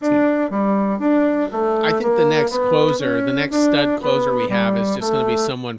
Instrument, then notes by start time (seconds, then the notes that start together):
bassoon
0.01 D4
0.50 G3
0.99 D4
1.51 A3
2.01 A#3
2.50 B3
2.98 C#4
3.50 D4
4.01 B3
4.49 G3
5.00 A3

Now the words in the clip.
team. I think the next closer, the next stud closer we have is just going to be someone